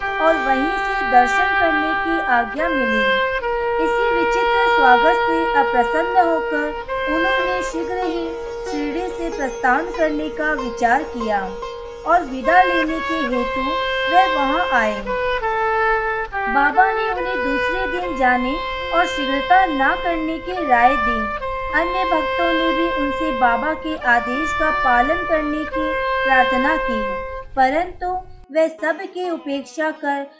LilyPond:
\new Staff \with { instrumentName = "oboe" } { \time 4/4 \tempo 4 = 70 g'2. c''4 | ais'1 | c''4 ais'2.~ | ais'2~ ais'8 c''8 cis''8 c''8~ |
c''4. b'8 a'4 g'8 a'8 | b'4 c''2. | d''4 c''2. | d''2 c''2 | }